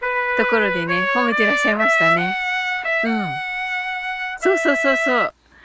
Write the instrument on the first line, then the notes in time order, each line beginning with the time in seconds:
trumpet
0.01 B4
0.87 C#5
1.31 D5
1.78 E5
2.17 F#5
2.84 E5
3.06 F#5
4.41 E5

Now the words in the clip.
ところでね、褒めてらっしゃいましたね。うん。そうそうそうそう。